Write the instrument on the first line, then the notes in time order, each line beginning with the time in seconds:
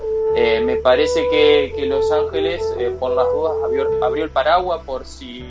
horn
0.00 A4
0.83 B4
1.70 A4
2.31 G4
2.56 A4
2.76 F#4
3.01 B4
3.45 A4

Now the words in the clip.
eh, me parece que, Los Ángeles, eh, por las dudas, abrió, el paraguas por si